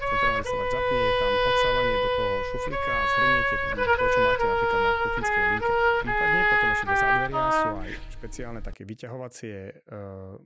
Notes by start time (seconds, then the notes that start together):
0.00 C#5
0.45 B4
2.71 C#5
3.77 B4
3.86 A#4
3.97 B4
4.38 A#4
5.21 G#4
5.60 A#4
6.06 G#4
6.86 G4
7.32 D#4